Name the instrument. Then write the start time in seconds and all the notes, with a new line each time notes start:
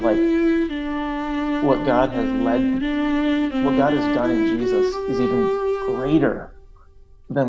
viola
0.00 E4
0.69 D4
2.10 C4
2.81 D4
3.50 C4
3.87 D4
4.23 E4
4.59 F#4
4.91 G4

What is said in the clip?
like what god has led what god has done in jesus is even greater than